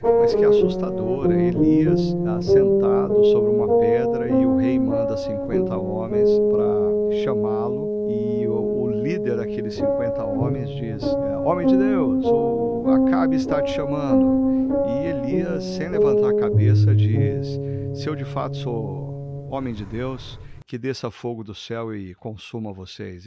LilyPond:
\new Staff \with { instrumentName = "tuba" } { \time 4/4 \tempo 4 = 98 ais8 gis8 fis4 f8 dis8 f4 | g4 gis4 ais4 c'4 | cis'4 fis4 gis2~ | gis1 |
cis'4 cis4 cis'4 c'4 | ais4 c'4 cis'4 c'4 | cis'4 fis4 gis4 gis,4 | cis1 | }